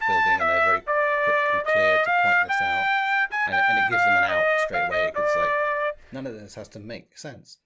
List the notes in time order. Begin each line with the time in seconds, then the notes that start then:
0.00 A5
0.39 E5
0.86 D5
1.64 D#5
2.06 F5
2.48 G5
3.30 G#5
3.51 G5
3.91 F5
4.28 D#5
4.73 F5
4.90 D#5
5.15 D5